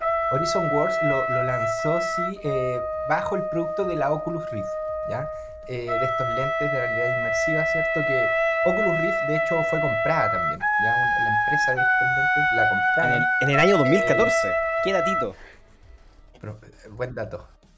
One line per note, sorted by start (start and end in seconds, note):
0.00 2.35 E5
2.35 5.87 D#5
5.87 10.57 E5
10.59 11.76 G#5
11.76 13.52 F#5
13.52 15.28 E5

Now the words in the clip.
Worlds lo, lanzó sí bajo el producto de la Oculus Rift, ¿ya? de estos lentes de realidad inmersiva, ¿cierto? Que Oculus Rift, de hecho, fue comprada también, ¿ya? la empresa de estos lentes la compraron. En el, año 2014, qué datito. Eh, buen dato.